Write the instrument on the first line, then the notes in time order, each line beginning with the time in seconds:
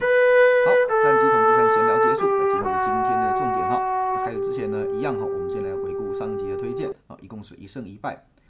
trombone
0.00 B4
0.88 A4
2.18 G4
2.63 F#4
4.32 G4